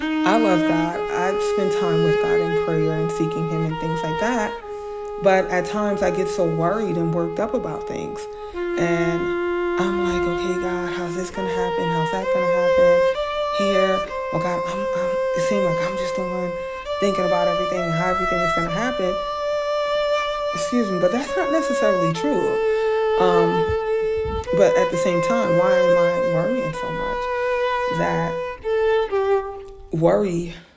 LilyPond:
\new Staff \with { instrumentName = "violin" } { \time 4/4 \tempo 4 = 65 dis'4 gis'2. | ais'4 gis'2.~ | gis'4~ gis'16 f'2~ f'8.~ | f'16 ais'4 c''4 d''4 c''8.~ |
c''2~ c''16 d''4 e''8.~ | e''16 d''2~ d''8. cis''4 | a'2~ a'8 b'8 c''4~ | c''4 b'2 a'8 g'8 | }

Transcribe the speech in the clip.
I love God. I spend time with God in prayer and seeking Him and things like that. But at times I get so worried and worked up about things. And I'm like, okay, God, how's this gonna happen? How's that gonna happen? Here, well, God, I'm, I'm. It seemed like I'm just the one thinking about everything, and how everything is gonna happen. Excuse me, but that's not necessarily true. Um, but at the same time, why am I worrying so much? That worrying